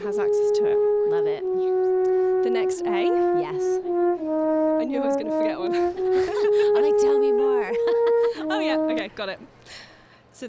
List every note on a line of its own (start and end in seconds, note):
0.00 1.38 G#4
1.38 2.76 F#4
2.76 3.46 F4
3.47 3.82 F#4
3.83 4.17 F4
4.17 4.86 D#4
4.86 5.20 C#4
5.20 5.55 D#4
5.58 5.93 F4
5.95 6.27 F#4
6.27 7.66 G#4
7.67 8.35 A#4
8.35 9.05 D#4